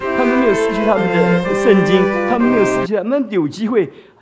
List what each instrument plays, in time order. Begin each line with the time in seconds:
0.00 cello C4, horn E4, violin G4, trumpet C5
0.23 cello B3
0.47 cello A3, violin A4
0.75 violin B4
0.92 horn A4, violin C5, trumpet F5
0.99 cello F3
1.43 cello G3, horn G4, trumpet D5
1.91 violin B4
2.13 horn F4
2.38 cello C3, horn D#4, violin G4, trumpet C5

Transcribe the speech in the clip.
他们没有失去他们的圣经，他们没有失去他们有机会。